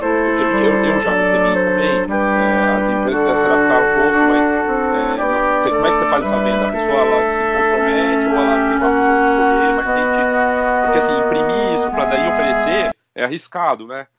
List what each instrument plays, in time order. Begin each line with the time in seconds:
0.00 bassoon A3, clarinet E4, oboe A4, flute C5
0.51 bassoon G3
1.03 bassoon F#3, clarinet D4, flute D5
1.54 flute C5
2.07 bassoon G3, oboe G4, flute B4
3.11 bassoon D3, oboe F#4, flute A4
4.12 bassoon D4
4.67 bassoon C4
5.16 bassoon B3, oboe G4, flute D5
5.69 bassoon A3, oboe A4
6.20 bassoon G3, oboe B4, flute E5
6.73 bassoon A3, oboe A4
7.76 clarinet C#4
8.30 oboe G4
8.79 bassoon A#3, oboe F#4, flute F#5
9.84 clarinet B3, bassoon B3, flute D#5
10.85 bassoon A#3
11.91 bassoon G#3, oboe G#4, flute E5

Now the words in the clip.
Porque a gente, eu, eu já recebi isso também. É, as empresas devem se adaptar um pouco, mas é, não, você, como é que você faz essa venda? A pessoa ela se compromete ou ela tem uma como eu escolher, mas sente. Porque assim, imprimir isso para daí oferecer é arriscado, né?